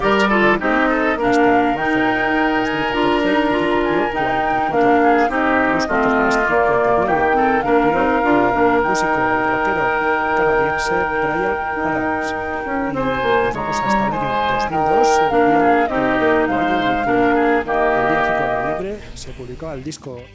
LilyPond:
<<
  \new Staff \with { instrumentName = "flute" } { \time 4/4 \tempo 4 = 102 d''4 dis''4 f''4 g''4~ | g''8 gis''8 ais''4. gis''8 g''4 | f''4 dis''2 d''4 | g''4 f''2 g''4~ |
g''1~ | g''2 gis''4 ais''4 | gis''4 g''4 f''4 dis''4 | f''2 dis''2 | }
  \new Staff \with { instrumentName = "oboe" } { \time 4/4 ais'8 a'8 g'8 a'8 ais'2~ | ais'1~ | ais'8 gis'8 g'4 f'2 | g'8 a'8 ais'2.~ |
ais'1~ | ais'2 c''4 cis''4 | c''4 ais'4. gis'8 g'4 | c''4 ais'8 gis'8 g'2 | }
  \new Staff \with { instrumentName = "clarinet" } { \time 4/4 g'8 f'8 dis'4 d'4 dis'4~ | dis'4 f'8 dis'8 f'4 dis'4 | d'4 dis'4 c'4 ais4~ | ais8 c'8 d'8 dis'8 f'8 d'8 dis'4~ |
dis'1~ | dis'1~ | dis'2 d'4 dis'4~ | dis'4 d'4 ais2 | }
  \new Staff \with { instrumentName = "bassoon" } { \time 4/4 g4 c'4 ais4 dis'4~ | dis'4 d'2 dis'4 | ais4 c'4 a4 ais4 | dis4 ais8 c'8 d'8 ais8 dis'4~ |
dis'4 dis2. | dis'4. cis'8 c'8 ais8 gis8 g8 | gis4 dis4 ais4 c'8 ais8 | gis4 ais4 dis2 | }
>>